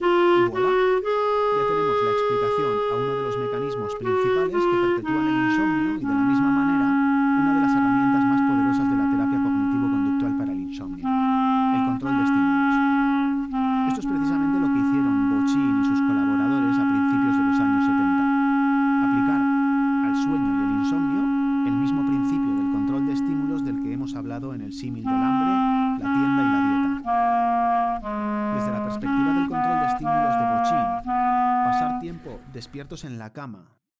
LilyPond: \new Staff \with { instrumentName = "clarinet" } { \time 4/4 \tempo 4 = 60 f'8 fis'8 gis'2. | fis'8 f'8 dis'4 cis'2~ | cis'2. c'4 | cis'4. c'8 cis'2~ |
cis'1~ | cis'1~ | cis'4 c'4 cis'4 ais4 | gis4 cis'8 b8 ais4 b4 | }